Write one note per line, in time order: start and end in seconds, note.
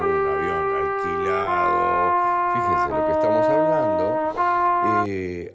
0.00 1.45 G4
1.46 2.90 F4
2.90 4.34 D#4
4.36 5.06 F4